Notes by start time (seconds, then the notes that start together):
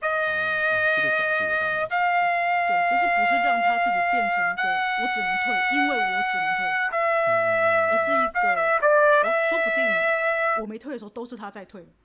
0.02 D#5
1.90 F5
4.57 F#5
6.91 E5
8.34 F5
8.56 E5
8.81 D5
9.23 E5